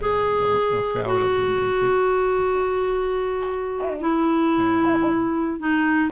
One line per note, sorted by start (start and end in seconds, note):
0.01 1.05 G#4
1.05 3.97 F#4
4.00 5.59 E4
5.59 6.10 D#4